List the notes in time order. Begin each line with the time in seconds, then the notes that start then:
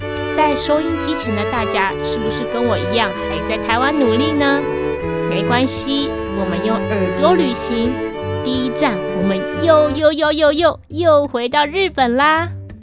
0.00 D4 F#4 A4 D5
0.63 C#4 E4 E5
0.93 B4
1.22 A3 A4 C#5
1.54 G4
1.86 D3 F#4 A4 D5
2.48 B3 B4
3.12 G#3 E4
3.74 A3 A4 C#5
4.34 D3 F#4 B4
4.99 E3 E4 G#4
5.60 A3 A4 C#5
6.27 G3
6.88 F#3 F#4
7.50 A3 G4
7.82 E4
8.12 D3 F#4 D5
9.37 D4
9.67 C4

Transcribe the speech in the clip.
在收音机前的大家是不是跟我一样还在台湾努力呢？没关系，我们用耳朵旅行。第一站，我们又又又又又又回到日本啦！